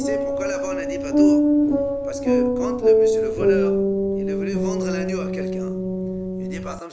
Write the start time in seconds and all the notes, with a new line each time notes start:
0.00 C#4
1.12 D4
1.70 C#4
2.25 B3
2.81 A3
3.40 G3
4.53 F#3